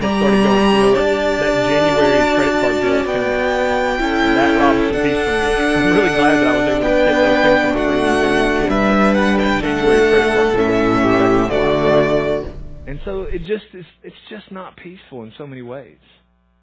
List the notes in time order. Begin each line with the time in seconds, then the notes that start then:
0.00 G3 G4 D5 A#5
0.95 D4 A5
1.88 F#4
2.81 C#4
3.05 B3 G5
3.98 C#4 E4 A4
4.92 D4 F#5
6.81 B3 B4 G5
7.73 A3 F#4 F#5
8.67 G3 B4 E5
9.14 F#5
9.38 G5
9.61 A3 A4 F#5
10.54 A2 C#4 E5
11.02 G4
11.48 D3 A3 F#4 D5